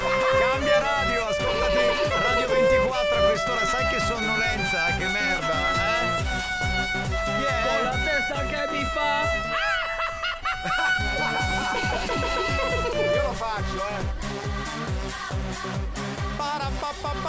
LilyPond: \new Staff \with { instrumentName = "violin" } { \time 4/4 \tempo 4 = 144 c''4. d''8 e''4 d''4~ | d''4 e''4 c''4 d''4 | e''2 fis''4 g''4 | fis''4 e''2 fis''4~ |
fis''4 e''2 fis''4 | e''1~ | e''4 fis''2.~ | fis''4 e''2 d''4 | }